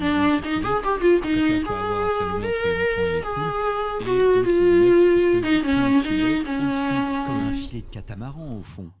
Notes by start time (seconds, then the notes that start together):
0.00 D4
0.44 D#4
0.63 G#4
0.83 G4
1.00 F4
1.23 D#4
1.65 G#4
2.42 A#4
3.23 G#4
4.05 F#4
4.43 F4
5.43 D#4
5.63 C#4
6.04 D#4
6.45 C#4